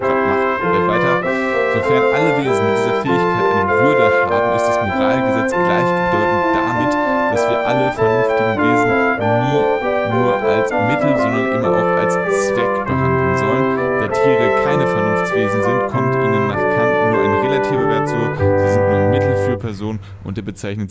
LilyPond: <<
  \new Staff \with { instrumentName = "trumpet" } { \time 4/4 \tempo 4 = 98 c''4. d''8 e''4 f''4 | g''4 a''4 f''4 g''4~ | g''4 a''2. | g''4 a''8 g''8 f''4 g''4~ |
g''4. f''8 e''4 d''4~ | d''4 c''4. d''8 e''4 | d''2 c''4 d''4 | c''8 b'8 a'8 b'8 g'2 | }
  \new Staff \with { instrumentName = "horn" } { \time 4/4 g'4 a'8 b'8 c''2 | ais'4 a'8 ais'8 c''4 d''4 | c''2. d''4~ | d''4 cis''4 a'4 d''8 c''8 |
d''8 b'8 c''8 d''4 c''4. | b'4 g'2 c''4~ | c''4 b'4 g'4 a'4~ | a'8 g'4 fis'8 d'2 | }
  \new Staff \with { instrumentName = "trombone" } { \time 4/4 e'4 f'4 g'4 c'8 d'8 | e'4 f'2. | e'4 f'2. | e'8 d'8 e'4 f'8 e'8 d'4 |
g'8 f'8 e'8 d'8 e'16 f'16 g'8 a'4 | g'8 f'8 e'2 a'4~ | a'4 g'8 f'8 e'4 d'4~ | d'2 b2 | }
  \new Staff \with { instrumentName = "tuba" } { \time 4/4 c'4 f4 c'8 ais8 a4 | g4 f8 g8 a4 ais4 | c'4 f4 f'8 e'8 d'8 c'8 | ais4 a4 d'8 c'8 ais8 a8 |
b8 g8 a8 b8 c'4 f4 | g4 c4 c'8 b8 a8 g8 | f4 g4 c4 fis4 | g4 d4 g,2 | }
>>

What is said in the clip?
gerade mache, äh, weiter. Sofern alle Wesen mit dieser Fähigkeit eine Würde haben, ist das Moralgesetz gleichbedeutend damit, dass wir alle vernünftigen Wesen nie nur als Mittel, sondern immer auch als Zweck behandeln sollen. Da Tiere keine Vernunftswesen sind, kommt ihnen nach Kant nur ein relativer Wert zu. Sie sind nur Mittel für Personen und er bezeichnet